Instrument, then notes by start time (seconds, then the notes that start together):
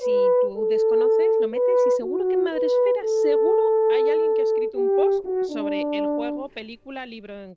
horn
0.00 B4
0.55 A4
1.51 B4
2.01 F#4
2.51 B4
3.00 A4
4.73 G4
5.24 F#4
5.48 D4